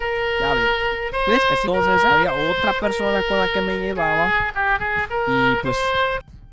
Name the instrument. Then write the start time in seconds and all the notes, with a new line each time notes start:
oboe
0.00 A#4
1.12 C5
1.73 A#4
2.26 C5
2.82 A#4
3.95 G#4
4.55 G4
4.79 G#4
5.10 A#4
5.63 C5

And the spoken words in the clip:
ya vi. Pues que sí. Entonces había otra persona con la que me llevaba y pues